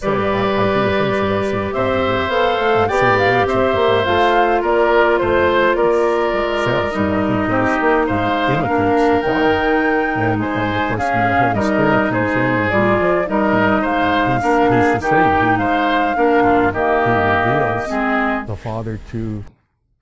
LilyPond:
<<
  \new Staff \with { instrumentName = "flute" } { \time 4/4 \tempo 4 = 104 d''2. e''4 | f''4 g''8 f''8 e''4 f''4 | d''4 c''4 d''2 | dis''2 f''2 |
g''2 gis''4 f''4 | dis''4 c''4 d''4 dis''4 | f''2 g''4 f''4~ | f''4 dis''2. | }
  \new Staff \with { instrumentName = "oboe" } { \time 4/4 b'2. c''4~ | c''4 d''4 c''2 | ais'4 c''4 ais'2~ | ais'4 g'4 c''4 ais'4~ |
ais'2 c''4 gis'4 | ais'4 gis'2 ais'4 | c''4 ais'8 gis'8 g'4 c''4 | ais'8 f'8 g'2 gis'4 | }
  \new Staff \with { instrumentName = "clarinet" } { \time 4/4 g'1 | a'4 g'2 f'4~ | f'1 | dis'2. d'4 |
dis'2. cis'4 | dis'2 f'4 dis'4~ | dis'4 d'4 dis'2 | d'4 ais2 c'4 | }
  \new Staff \with { instrumentName = "bassoon" } { \time 4/4 g2. c'4 | b8 a8 b4 c'8 ais8 a4 | ais4 a4 ais4 gis4 | g4 c'8 ais8 gis4 ais4 |
dis2 gis4 cis'4 | g4 gis4 g8 f8 g4 | gis4 ais4 dis4 gis4 | ais4 dis2 gis4 | }
>>